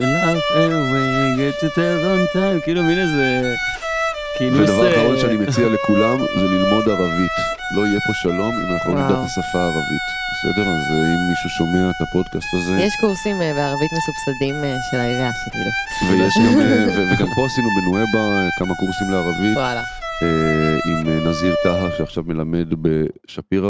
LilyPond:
\new Staff \with { instrumentName = "violin" } { \time 4/4 \tempo 4 = 87 e''8 d''8 e''4 d''2 | g''4 fis''8 e''8 d''2 | cis''4 d''4 e''4 fis''4 | e''4 fis''2.~ |
fis''2 gis''4 a''4~ | a''4 fis''4. g''8 a''4 | fis''8 g''8 a''4 g''4 fis''4~ | fis''4 e''4. d''4. | }